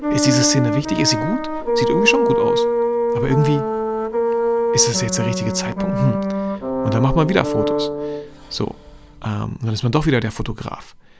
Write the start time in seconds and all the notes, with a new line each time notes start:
0.00 D4
0.83 D#4
1.64 A#3
3.27 A3
4.11 A#3
4.92 F#3
5.75 G3
6.59 C3
7.40 D3